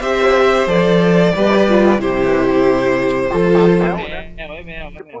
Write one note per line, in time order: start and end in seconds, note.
0.00 0.66 C4
0.00 0.67 G4
0.00 1.32 C5
0.00 0.67 E5
0.66 1.32 F3
0.66 1.33 A4
0.66 2.00 D5
1.35 1.98 G3
1.35 1.68 G4
1.35 2.01 B4
1.68 1.99 F4
1.98 3.30 C3
1.98 3.30 E4
1.98 3.31 G4
1.98 3.98 C5
3.30 3.99 F3
3.30 3.96 F4
3.30 3.97 A4